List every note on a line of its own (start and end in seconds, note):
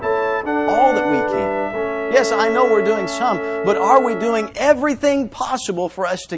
0.00 0.43 A3
0.00 0.43 E4
0.00 0.42 C#5
0.00 0.44 A5
0.42 0.65 D4
0.42 1.73 D4
0.42 0.85 A4
0.42 1.31 F#5
0.66 0.87 C#4
0.85 1.07 B3
0.85 1.71 B4
1.07 1.28 A3
1.28 1.70 G3
1.28 4.53 E5
1.72 4.50 A3
1.72 4.53 C#4
1.72 4.52 A4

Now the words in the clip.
All that we can. Yes, I know we're doing some, but are we doing everything possible for us to